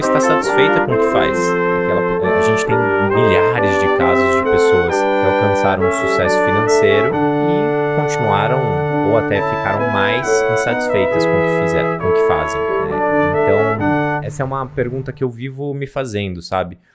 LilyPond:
<<
  \new Staff \with { instrumentName = "trumpet" } { \time 4/4 \tempo 4 = 135 g'8 a'8 ais'4 c''2~ | c''4 d''4 ais'4 c''4 | d''4 e''4 fis''4 g''4~ | g''4 e''4 d''4 e''4 |
fis''1~ | fis''4 a''4 gis''4 fis''4~ | fis''8 e''2~ e''8 cis''4~ | cis''4 d''4 e''4 fis''4 | }
  \new Staff \with { instrumentName = "horn" } { \time 4/4 dis'8 f'8 g'8 f'8 e'4 a'4~ | a'2~ a'8 g'4 a'8 | g'2 a'4 b'4~ | b'4 a'2.~ |
a'1~ | a'2 b'4 cis''4 | b'2. a'4~ | a'1 | }
  \new Staff \with { instrumentName = "trombone" } { \time 4/4 c'4 d'4 c'2~ | c'4 a4 d'4 dis'4 | d'4 c'2 d'4~ | d'4 cis'4 d'4. cis'8 |
d'1~ | d'4 e'2. | dis'4 gis'2 e'4~ | e'4 d'4. cis'8 d'4 | }
  \new Staff \with { instrumentName = "tuba" } { \time 4/4 c'4 g4 a8 g8 f4~ | f4 fis4 g4 a4 | b4 c'4 a4 g4~ | g4 a8 g8 fis4 a4 |
d1 | d'4 cis'4 b4 a4 | b4 e2 a4~ | a8 g8 fis8 d8 a4 d4 | }
>>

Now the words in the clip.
está satisfeita com o que faz. Aquela, eh, a gente tem milhares de casos de pessoas que alcançaram sucesso financeiro e continuaram ou até ficaram mais insatisfeitas com o que fizer, com o que fazem, né? Então, essa é uma pergunta que eu vivo me fazendo, sabe?